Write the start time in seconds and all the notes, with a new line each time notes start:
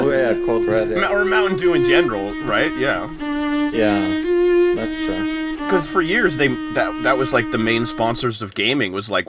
0.00 F4
1.06 F#4
1.60 F4
2.10 D#4
3.19 D4
3.72 D#4
4.23 F4
4.76 D#4
5.58 D4
5.84 D#4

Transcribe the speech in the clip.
oh yeah, Code Red. Yeah, or Mountain Dew in general, right? Yeah. yeah that's true. because for years they that that was like the main sponsors of gaming was like